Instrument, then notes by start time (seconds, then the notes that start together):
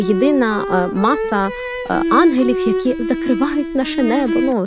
viola
0.00 F#4
0.48 G4
0.95 A4
1.43 B4
1.89 E4
2.37 F#4
2.85 E4
3.81 D#4
4.26 E4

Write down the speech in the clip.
єдина е, маса ангелів, які закривають наше небо. Ну,